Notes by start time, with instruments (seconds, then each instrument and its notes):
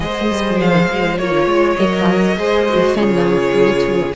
0.00 cello G#3, viola G#4, violin C5 D#5
0.30 cello G3
0.59 cello F3, violin F5
0.91 cello G#3
1.17 cello A#3, viola F4, violin C#5
1.45 cello G#3
1.76 cello F#3, viola A#4, violin D#5
2.37 cello G#3, viola G#4, violin C5
2.69 viola F#4
2.93 cello C#3, viola F4, violin G#4 C#5